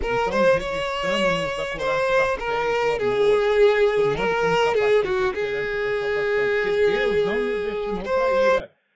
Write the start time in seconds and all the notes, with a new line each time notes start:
0.02 A#4
0.31 C5
0.59 C#5
1.78 C5
2.39 A#4
2.98 G#4
4.16 A#4
4.74 G#4
5.04 F#4
5.34 G#4
8.05 C5